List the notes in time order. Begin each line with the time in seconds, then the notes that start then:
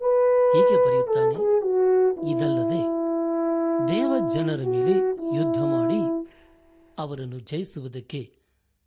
0.00 B4
1.07 A4
1.35 G#4
1.61 F#4
2.16 E4
4.62 F#4
5.17 E4